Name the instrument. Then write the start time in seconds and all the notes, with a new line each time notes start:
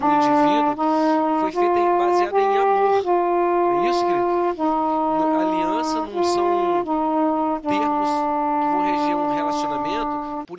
saxophone
0.00 D4
0.75 D#4
1.51 F4
2.30 G4
3.02 F4
4.54 D#4
6.11 F4
6.83 D#4
7.60 D4